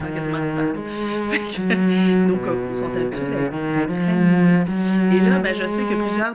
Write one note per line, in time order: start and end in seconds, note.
0.00 0.75 D#3
0.75 1.53 G#3
1.56 2.33 F#3
2.33 3.11 B2
3.14 3.51 C#3
3.51 3.88 D#3
3.88 4.66 F3
4.67 5.45 F#3
5.45 6.23 G#3